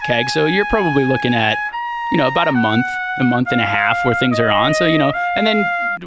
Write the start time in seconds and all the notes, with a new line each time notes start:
0.00 G#5
1.71 A#5
2.54 F#5
3.45 F5
4.31 D#5
5.13 F5